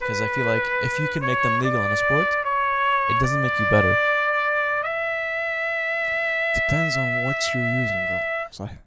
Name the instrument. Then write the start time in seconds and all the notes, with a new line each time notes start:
trumpet
0.00 B4
1.21 C#5
1.63 D5
2.44 C#5
3.23 D5
4.82 E5